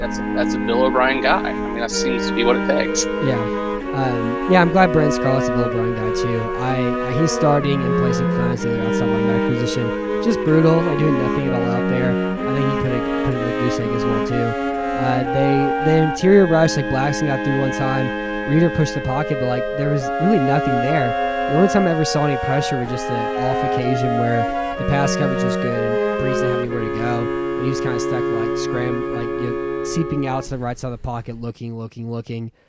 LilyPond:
<<
  \new Staff \with { instrumentName = "flute" } { \time 4/4 \tempo 4 = 63 gis'2 ais'4 b'4 | cis''4 dis''4 cis''4 dis''4 | cis''8 b'8 ais'4 b'4 cis''4 | dis''2. f''4 |
g''4 gis''2. | dis''4 f''2 fis''4 | gis''8 fis''8 f''4 dis''2 | cis''1 | }
  \new Staff \with { instrumentName = "clarinet" } { \time 4/4 dis'2 ais'4. gis'8 | fis'1 | gis'4 ais'4. gis'16 fis'16 f'4 | ais'4 gis'2. |
ais'4 c''2.~ | c''4 cis''2. | dis''4. cis''4. c''4 | gis'1 | }
  \new Staff \with { instrumentName = "viola" } { \time 4/4 b2 dis'2 | cis'4 b4 fis4 b8 ais8 | gis4 dis'2 cis'4~ | cis'4 c'8 cis'8 dis'8 c'8 cis'4~ |
cis'4 dis'2. | gis'2. ais'4 | gis'4. ais'16 b'16 ais'4 gis'8 fis'8 | f'1 | }
  \new Staff \with { instrumentName = "cello" } { \time 4/4 gis,4 gis4 g4 gis4 | ais4 b4 ais4 b4 | f4 g4 gis4 ais8 gis8 | fis4 gis8 ais8 c'8 gis8 cis'8 c'8 |
ais4 gis2.~ | gis4 cis'4 c'4 ais4 | c'4 cis'4 fis4 gis4 | cis1 | }
>>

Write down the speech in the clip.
That's a that's a Bill O'Brien guy. I mean, that seems to be what it takes. Yeah. Um, yeah, I'm glad Brennan Scarlett's a Bill O'Brien guy too. I, I he's starting in place of Clown as the other outside linebacker position. Just brutal, like doing nothing at all out there. I think he put a put a goose egg as well too. Uh, they the interior rush like Blackson got through one time. Reader pushed the pocket, but like there was really nothing there. The only time I ever saw any pressure was just the off occasion where the pass coverage was good and Brees didn't have anywhere to go, and he was kind of stuck like scram, like you seeping out to the right side of the pocket, looking, looking, looking,